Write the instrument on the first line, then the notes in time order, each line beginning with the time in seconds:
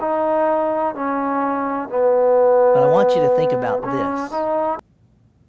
trombone
0.00 D#4
0.95 C#4
1.89 B3
3.84 C#4
4.30 D#4